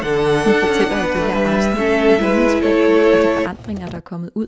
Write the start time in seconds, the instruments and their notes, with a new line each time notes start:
0.00 cello D3, viola D4, violin A4 F#5
0.45 cello D4
0.67 cello C#4
0.89 cello B3, violin B4
1.16 cello A3
1.33 cello G3, violin E5
1.76 cello A3, viola C#4, violin A4
2.18 cello G#3, viola E4, violin B4
2.61 cello A3, violin A4 C#5